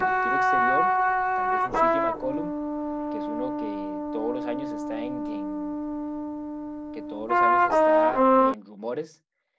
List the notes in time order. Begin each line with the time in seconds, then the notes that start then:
0.00 F#4
1.74 E4
2.15 D4
7.29 F4
7.70 D#4
8.14 C4